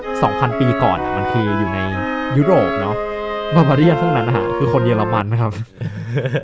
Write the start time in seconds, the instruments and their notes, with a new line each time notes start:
0.00 bassoon C4, clarinet G#4, oboe D#5, flute G#5
0.47 bassoon C#4, oboe C#5, flute E5
0.94 bassoon D#4, clarinet F#4, oboe B4, flute F#5
1.43 bassoon E4, clarinet E4, flute G#5
1.65 oboe C#5
1.90 bassoon C4, clarinet D#4, oboe D#5
2.37 bassoon C#4, clarinet G#4, oboe C#5, flute E5
2.84 bassoon G#3, oboe C5, flute D#5
3.80 bassoon A3, clarinet F4, flute F5
4.27 bassoon A#3, flute C#5
4.49 oboe A#4
4.76 bassoon F3, flute C5
4.99 oboe A4
5.10 clarinet D#4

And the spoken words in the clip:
2,000 ปีก่อนอะมันคืออยู่ใน ยุโรปเนาะบาบาเรียนพวกนั้นนะฮะคือคนเยอรมันนะครับ